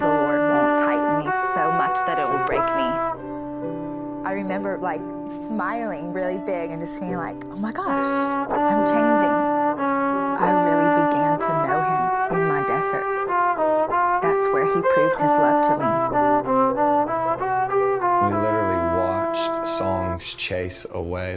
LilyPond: \new Staff \with { instrumentName = "trombone" } { \time 4/4 \tempo 4 = 95 d'2 fis'2 | e'4 d'2.~ | d'1~ | d'8 cis'4 d'2 cis'8~ |
cis'8 d'4. e'8 fis'4 g'8~ | g'4 f'8 dis'8 f'8 g'4 c''8 | d'4 e'8 d'8 c'8 d'8 e'8 fis'8 | g'8 f'8 e'2. | }